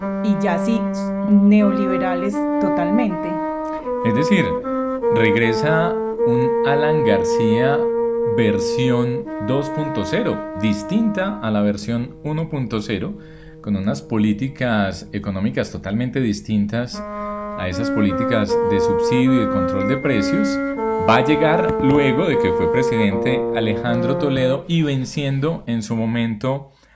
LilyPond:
\new Staff \with { instrumentName = "bassoon" } { \time 4/4 \tempo 4 = 78 g2 c'4 d'4 | dis'4 b4 c'8 ais8 a4 | ais1 | dis'2. dis4~ |
dis1~ | dis2 gis4 cis'8 c'8 | ais4 c'4 cis'4 a4~ | a4 ais4 ais,4 f4 | }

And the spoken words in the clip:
y ya sí neoliberales totalmente. Es decir, regresa un Alan García versión 2.0, distinta a la versión 1.0, con unas políticas económicas totalmente distintas a esas políticas de subsidio y de control de precios, va a llegar luego de que fue presidente Alejandro Toledo y venciendo en su momento